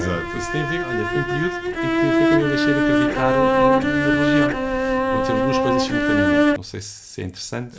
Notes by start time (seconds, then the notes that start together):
0.00 F4
1.74 E4
2.40 D4
3.15 C4
3.82 D4
4.51 C4
5.90 D4